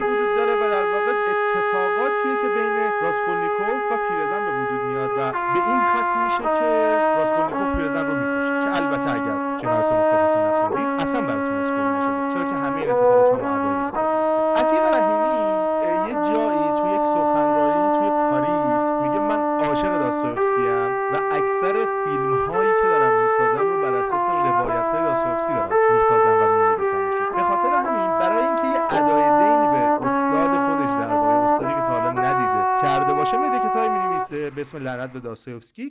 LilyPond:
\new Staff \with { instrumentName = "trombone" } { \time 4/4 \tempo 4 = 56 gis'1~ | gis'4 f'4 dis'4 cis'4~ | cis'4 dis'4 cis'2 | b8 cis'8 dis'2 d'4~ |
d'2. g'4~ | g'4 a'4 g'8 f'8 e'4 | a'4 g'8 f'8 e'4 d'4 | cis'4 d'8 e'8 fis'2 | }